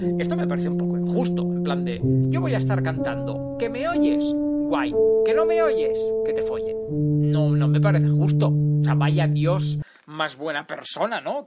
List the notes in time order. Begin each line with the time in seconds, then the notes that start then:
0.00 F3
2.02 C3
2.96 C#4
3.93 D4
4.91 A3
6.88 D3